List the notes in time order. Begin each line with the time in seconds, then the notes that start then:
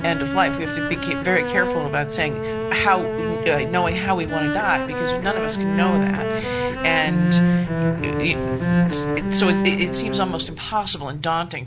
0.00 C#4
0.63 D4
0.94 C#4
1.25 B3
1.85 A3
4.28 D4
4.61 C4
4.90 B3
5.24 A3
5.54 G3
6.16 A3
6.43 B3
6.74 C4
7.05 F3
7.67 E3
7.98 D3
8.29 C3
8.59 F3
8.89 D3
9.21 G3
9.83 C3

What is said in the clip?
end of life. We have to be very careful about saying how, uh, knowing how we want to die, because none of us can know that, and so it, it, seems almost impossible and daunting